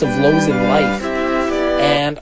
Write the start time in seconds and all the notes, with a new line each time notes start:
0.00 G3 D4 B4 G5
0.50 F5
0.99 C4 E4 G4 E5
1.48 B3 D5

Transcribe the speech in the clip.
of lows in life and